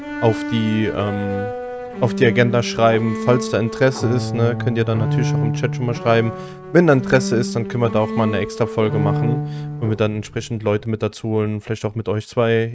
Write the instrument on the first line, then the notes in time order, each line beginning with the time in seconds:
double bass
0.00 D4
1.00 B3
1.94 G3
2.96 A3
3.98 A2
4.95 D3
5.94 F#3
6.92 G3
7.88 A3
8.87 D3